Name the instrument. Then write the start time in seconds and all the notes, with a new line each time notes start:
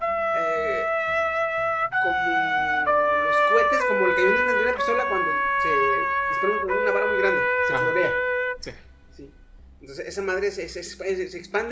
trumpet
0.00 E5
1.91 F#5
2.86 D5
3.80 B4
4.77 C#5
6.68 B4